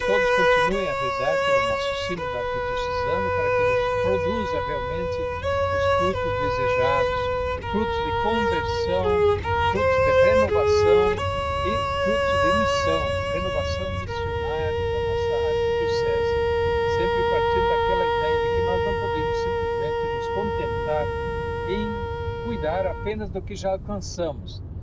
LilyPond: \new Staff \with { instrumentName = "violin" } { \time 4/4 \tempo 4 = 83 b'4 cis''2 b'4~ | b'2.~ b'8 cis''8~ | cis''8 b'2 ais'4.~ | ais'8 gis'8 ais'8 c''4 gis'4 cis''8~ |
cis''2.~ cis''8 ais'8~ | ais'1~ | ais'1~ | ais'1 | }